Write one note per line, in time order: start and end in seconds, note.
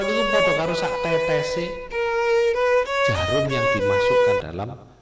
0.00 0.61 C#5
0.61 1.87 B4
1.90 2.53 A#4
2.53 2.85 B4
2.85 3.14 C#5
3.14 3.46 D#5
3.49 3.79 C#5
3.79 4.40 B4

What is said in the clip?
niku padha karo sak tetese jarum yang dimasukkan dalam